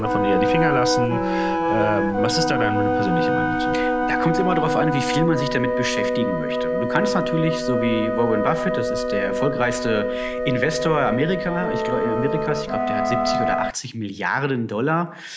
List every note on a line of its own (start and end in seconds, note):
0.00 1.07 B3
0.00 1.06 D#4
0.00 13.68 B4
0.00 1.06 F#5
1.06 1.59 F#3
1.06 2.11 E4
1.06 2.11 G#5
1.59 2.11 E3
2.11 11.59 B3
2.11 5.29 D#4
2.11 5.27 F#5
5.29 12.66 F#4
5.29 12.66 D#5
11.59 12.64 A3
12.65 13.70 G#3
12.65 13.70 B3
12.65 13.70 E5